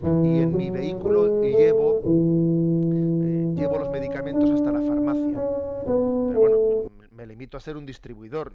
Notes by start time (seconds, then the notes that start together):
0.03 E3
0.52 F#3
1.03 G#3
1.51 A3
2.05 E3
3.56 C#4
4.33 D4
5.35 C#4
5.86 B3
6.34 A3